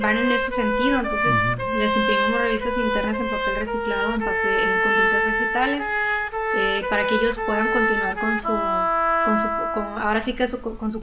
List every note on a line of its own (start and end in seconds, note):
0.00 0.50 C5
0.50 1.03 B4
1.03 1.56 D5
1.58 2.60 C5
2.60 3.12 B4
3.12 3.64 C5
3.66 4.18 A#4
4.19 5.77 A4
5.78 6.31 G#4
6.32 6.81 A4
6.81 7.34 B4
7.36 8.15 A4
8.15 8.41 G#4
8.43 10.01 E4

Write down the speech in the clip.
van en ese sentido, entonces Ujú. les imprimimos revistas internas en papel reciclado, en papel, eh, con tintas vegetales, eh, para que ellos puedan continuar con su, con su, con- ahora sí que su- con su